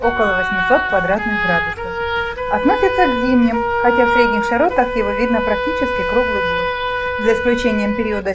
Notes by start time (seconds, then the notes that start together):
0.02 F#4
1.17 G#4
1.76 A#4
2.36 B4
3.51 A#4
4.69 B4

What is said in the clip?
около 800 квадратных градусов. Относится к зимним, хотя в средних широтах его видно практически круглый год, за исключением периода